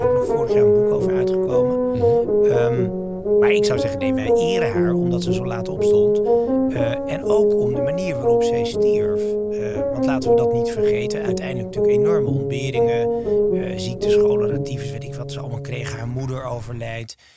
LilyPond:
\new Staff \with { instrumentName = "tuba" } { \time 4/4 \tempo 4 = 120 b8 ais8 gis4 fis4 b4 | ais8 gis8 ais8 fis4 gis4 cis'8 | c'8 ais4 f4 fis4 gis8~ | gis8 ais8 c'8 cis'4 gis4 cis'8~ |
cis'8 ais4 gis2 cis'8 | c'8 ais4 gis4 fis4 gis8~ | gis8 cis4 ais4 gis8 fis4 | gis4 cis2. | }